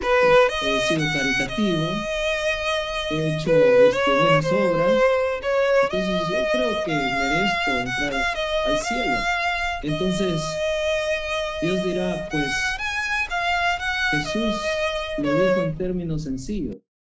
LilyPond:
\new Staff \with { instrumentName = "violin" } { \time 4/4 \tempo 4 = 122 b'4 dis''4 fis''4 dis''4~ | dis''2. b'4 | cis''4 c''2 cis''4 | dis''2 f''2 |
fis''8 f''8 dis''4 f''2 | dis''1~ | dis''4 fis''4 gis''4 f''4 | fis''4 dis''2 cis''4 | }